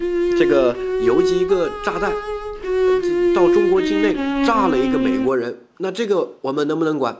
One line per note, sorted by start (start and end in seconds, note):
0.00 0.73 F4
0.74 1.49 F#4
1.49 2.61 G#4
2.63 3.00 F#4
3.00 3.75 F4
3.76 4.14 D#4
4.14 4.51 C#4
4.51 5.26 C4